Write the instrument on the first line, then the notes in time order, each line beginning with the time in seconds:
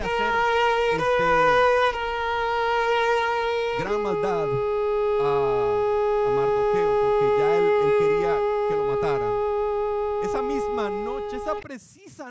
violin
0.03 A#4
0.98 B4
1.92 A#4
3.87 G#4